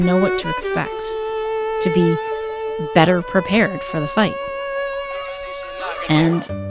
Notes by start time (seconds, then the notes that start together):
0.01 F#4
0.42 B4
0.62 G4
0.82 A4
3.21 B4
3.59 C#5